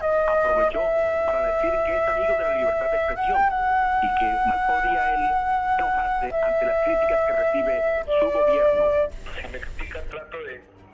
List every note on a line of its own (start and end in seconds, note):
0.00 0.70 D#5
0.72 3.16 E5
3.16 3.33 F#5
3.33 3.49 G5
3.49 6.29 F#5
6.30 8.05 E5
8.06 9.11 D5